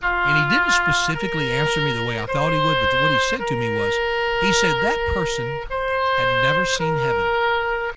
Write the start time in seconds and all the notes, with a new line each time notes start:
0.02 F4
1.14 A#4
2.27 C5
3.39 A#4
5.70 C5
6.79 A#4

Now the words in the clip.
And he didn't specifically answer me the way I thought he would, but what he said to me was, he said that person had never seen heaven.